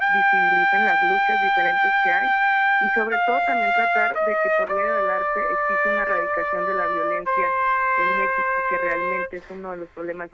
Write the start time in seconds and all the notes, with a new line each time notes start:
0.00 G5
3.10 F5
4.14 D#5
4.68 D5
7.25 C5